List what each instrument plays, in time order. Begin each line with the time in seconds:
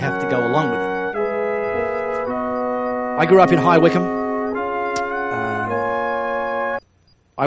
0.00 tuba F#3, trombone C#4, horn A#4, trumpet F#5
1.12 tuba G#3, trombone G#4, horn B4, trumpet E5
1.73 tuba A#3
2.26 tuba B3, trombone F#4, trumpet D#5
3.41 tuba C4, horn G#4
4.54 tuba C#4, trombone F4, trumpet F5
5.10 trumpet F#5
5.66 tuba A#3, horn C#5, trumpet G#5